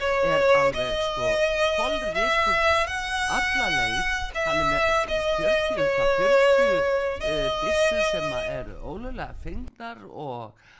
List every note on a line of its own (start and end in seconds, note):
0.00 0.72 C#5
0.73 2.14 D#5
2.14 2.86 E5
2.86 4.31 F#5
4.34 5.06 E5
5.08 5.77 D#5
5.77 7.20 C#5
7.20 8.64 D#5